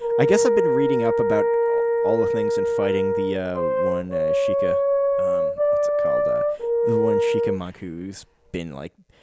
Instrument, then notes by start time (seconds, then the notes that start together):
horn
0.00 A#4
3.53 C5
4.09 C#5
5.57 D5
6.60 A#4